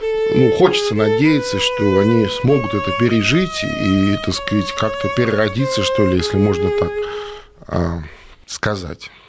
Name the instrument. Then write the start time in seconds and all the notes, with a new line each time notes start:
violin
0.00 A4
0.65 G#4
0.95 A4
1.23 B4
2.48 C#5
3.08 D#5
4.33 C#5
5.58 C5
6.16 G#4